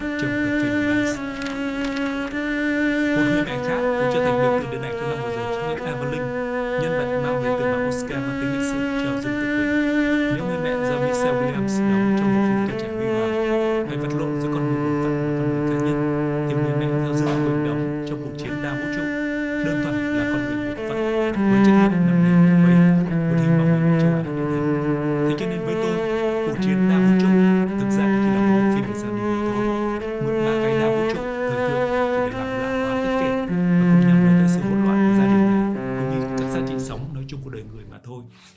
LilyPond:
\new Staff \with { instrumentName = "cello" } { \time 4/4 \tempo 4 = 52 d'4 cis'4 d'4 b4 | ais4 b2 cis'4 | d'4 b4 g4 a4 | d1 |
d'2 a8 g8 f4 | e4 d4 a4 fis4 | g4 gis4 a4 b4 | c'4 f4 g4 c4 | }